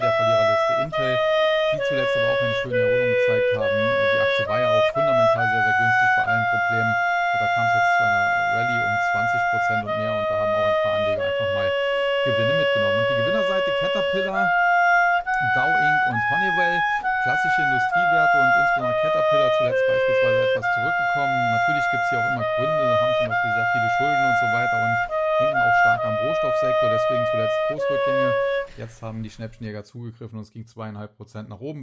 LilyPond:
\new Staff \with { instrumentName = "clarinet" } { \time 4/4 \tempo 4 = 67 e''4 dis''4 cis''4 b'4 | cis''4 dis''8 e''8 fis''4 f''4~ | f''2. dis''4~ | dis''8 cis''2.~ cis''8 |
f''4 fis''4 gis''4 fis''4 | f''4 dis''4 c''4 f''4~ | f''4 dis''4 f''2 | dis''8 f''8 dis''2 cis''4 | }